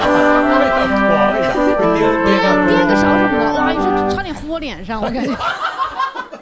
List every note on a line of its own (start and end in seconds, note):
0.00 0.44 B3
0.00 0.66 D4
0.00 1.98 G4
0.00 0.41 D5
0.41 0.88 C4
0.41 0.86 E5
0.66 1.10 C4
0.88 1.33 G3
0.88 1.32 D5
1.12 1.31 B3
1.31 1.53 C4
1.31 1.54 C4
1.31 1.55 E5
1.53 1.75 B3
1.53 1.75 D4
1.53 1.99 D5
1.75 2.19 A3
1.75 2.44 E4
1.98 2.86 A4
1.98 2.41 C5
2.22 2.40 G3
2.40 2.84 F#3
2.40 3.54 D4
2.40 2.63 D5
2.63 2.84 C5
2.84 3.31 G3
2.84 3.53 G4
2.84 3.28 B4
3.28 3.75 D3
3.28 3.73 A4
3.54 3.76 C4
3.54 3.72 F#4
3.72 4.19 G2
3.72 4.20 B3
3.72 4.16 D4
3.72 4.19 G4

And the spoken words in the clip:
哎呀，狂一下，会颠 颠下锅，颠颠个勺什么的，哇，有时候差点豁脸上，我感觉。